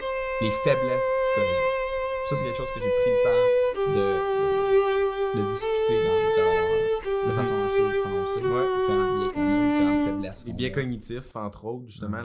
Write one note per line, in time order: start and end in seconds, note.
0.00 2.80 C5
2.80 3.74 B4
3.74 5.60 G4
5.60 7.01 A4
7.04 8.41 G4
8.41 9.33 F#4
9.33 10.27 D4